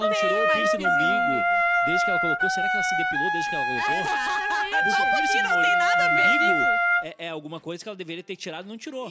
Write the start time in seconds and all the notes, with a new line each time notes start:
0.00 D#5
0.83 F5
2.39 F#5
3.13 G#5
4.71 G5
5.49 F5